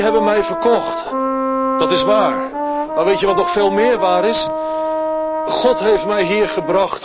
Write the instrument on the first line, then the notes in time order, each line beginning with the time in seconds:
trombone
0.00 D4
0.33 E4
1.09 C4
2.51 D4
2.87 D#4
3.25 F4
3.58 D4
3.96 D#4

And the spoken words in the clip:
hebben mij verkocht. Dat is waar. Maar weet je wat nog veel meer waar is? God heeft mij hier gebracht